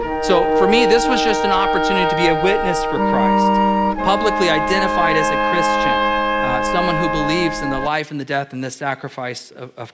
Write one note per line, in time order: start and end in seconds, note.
0.00 1.01 D#3
0.00 7.87 D#4
0.00 3.94 A#4
0.00 2.96 G5
1.02 2.96 D#4
2.96 3.94 G3
2.96 3.94 A#5
3.94 7.87 G#3
3.94 7.87 C5
3.94 7.87 G#5